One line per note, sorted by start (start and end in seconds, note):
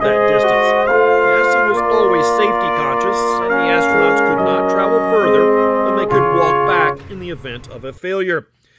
0.00 0.88 G#3
0.00 0.42 G#4
0.00 1.72 C5
0.00 0.86 D#5
0.42 0.86 F#4
0.86 1.72 A3
0.86 3.48 F4
0.86 1.73 F5
1.72 3.89 A#3
1.72 5.20 A#4
1.72 3.49 D5
3.48 5.20 C#4
3.48 4.36 F5
3.90 4.34 G#3
4.36 5.21 F#3
4.36 6.10 D#5
5.20 6.08 G#3
5.20 6.07 C4
5.20 6.96 G#4
6.09 6.98 C#3
6.09 6.96 F4
6.09 6.97 C#5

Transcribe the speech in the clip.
that distance. NASA was always safety conscious, and the astronauts could not travel further than they could walk back in the event of a failure.